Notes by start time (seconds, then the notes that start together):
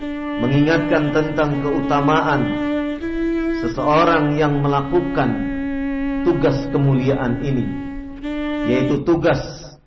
0.00 D4
1.51 C#4
2.24 D4
3.00 E4
3.75 D4
4.50 C#4
8.22 D4